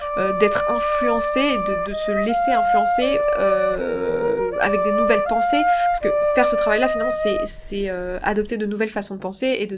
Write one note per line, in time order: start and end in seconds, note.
0.00 1.88 D5
1.89 2.27 D#5
2.27 3.01 F5
3.01 3.76 D5
3.79 4.51 A#4
4.51 5.25 D5
5.25 6.00 F5
6.00 6.73 D5
6.73 7.48 D#5